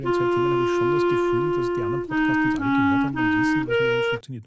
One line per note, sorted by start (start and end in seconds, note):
0.03 2.08 F4
2.08 2.58 D#4
2.58 3.10 C#4
3.13 3.65 D#4
3.66 4.19 A#4